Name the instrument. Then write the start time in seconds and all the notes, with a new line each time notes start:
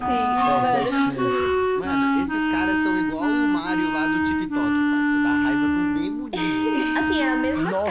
clarinet
0.00 B3
0.88 C#4
1.15 F#4
1.83 C#4
2.26 D#4
3.17 D4
3.62 D#4
4.48 D4
6.35 D#4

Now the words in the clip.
Sim, É, os mano. Bertinho. Mano, esses caras são igual o Mario lá do TikTok, parça. Dá raiva no mesmo nível. Assim, é a mesma Nossa.